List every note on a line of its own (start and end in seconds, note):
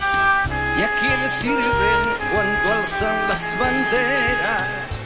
0.00 0.48 G4
0.50 1.45 G#4
1.45 2.18 A#4
2.18 2.90 G#4
2.90 3.39 G4
3.41 4.87 G#4